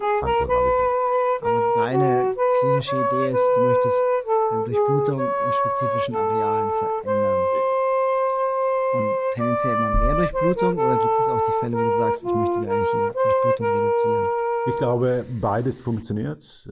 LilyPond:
\new Staff \with { instrumentName = "saxophone" } { \time 4/4 \tempo 4 = 128 gis'8 ais'8 b'2 ais'4 | fis'4 b'4 cis''4 b'4~ | b'4 a'4 gis'4 cis''4~ | cis''4 a'2 c''4~ |
c''1 | d''2 c''8 ais'8 a'4~ | a'4 ais'4 f'4 ais'4 | c''4 ais'2. | }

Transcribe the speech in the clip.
Antwort habe ich noch nicht. Aber deine klinische Idee ist, du möchtest eine Durchblutung in spezifischen Arealen verändern. Richtig. Und tendenziell immer mehr Durchblutung oder gibt es auch die Fälle, wo du sagst, ich möchte ja eigentlich hier Durchblutung reduzieren? Ich glaube, beides funktioniert.